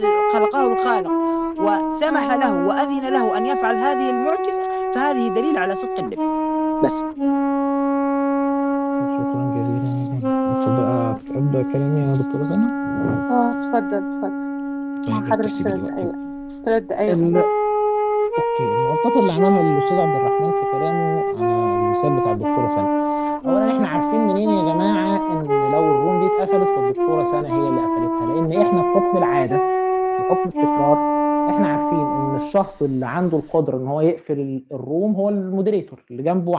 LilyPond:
\new Staff \with { instrumentName = "saxophone" } { \time 4/4 \tempo 4 = 59 gis'8 fis'8 e'8 dis'8 cis'4 fis'4~ | fis'2 dis'4 cis'4~ | cis'2 c'4 cis'4~ | cis'1~ |
cis'4 gis'4 ais'4 g'4~ | g'4 f'4 d'4 c'8 d'8 | dis'4 gis'4 g'8 f'8 e'4 | f'4 fis'4 d'2 | }